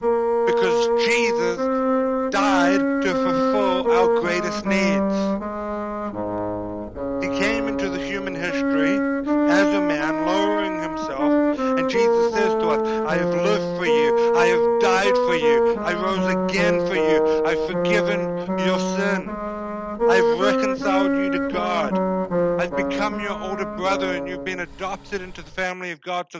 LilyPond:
\new Staff \with { instrumentName = "bassoon" } { \time 4/4 \tempo 4 = 78 ais2 c'4 cis'4 | c'4 ais8 gis8 g4 gis4 | gis,4 cis2 cis'4 | d'4 dis'4. d'8 c'8 ais8 |
a4 f4 ais4. b8 | ais8 gis8 fis8 f8 dis4 f4 | fis4 gis4 ais8 c'8 cis'4 | gis8 fis8 f8 cis8 gis4 cis4 | }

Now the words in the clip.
Because Jesus died to fulfill our greatest needs. He came into the human history as a man, lowering himself. And Jesus says to us, I have lived for you. I have died for you. I rose again for you. I've forgiven your sin. I've reconciled you to God. I've become your older brother and you've been adopted into the family of God, so